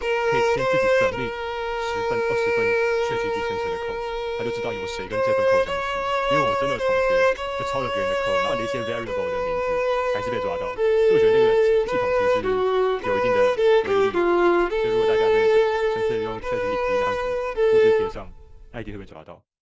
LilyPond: \new Staff \with { instrumentName = "violin" } { \time 4/4 \tempo 4 = 106 ais'4 c''4 ais'2~ | ais'1~ | ais'4 c''4 cis''2 | c''4 cis''2. |
b'2. a'4~ | a'4 b'4 fis'4 b'4 | a'8 g'8 f'4 a'2~ | a'4 b'2 a'4 | }